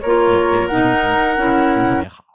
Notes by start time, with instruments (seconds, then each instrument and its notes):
0.00 bassoon A#3, clarinet F4, oboe A#4, flute C#5
0.67 bassoon D#4, clarinet D#4, flute F#5
1.37 bassoon C#4, clarinet E4